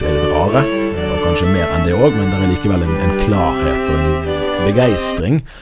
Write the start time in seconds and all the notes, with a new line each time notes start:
0.00 D3 F#4 A4 D5
0.46 A3 E4 C#5
0.70 G3
0.94 F#3 D4 D5
1.19 D3
1.41 A3 E5
1.66 C#4
1.88 D3 D4 F#5
2.84 G3 G4 B4
3.28 C3 C4 E5
3.76 C4
4.24 B3 D4 D5
4.71 C4 D#5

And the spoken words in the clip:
er litt rare, uh, og kanskje mer enn det òg, men det er likevel en, en, klarhet og en begeistring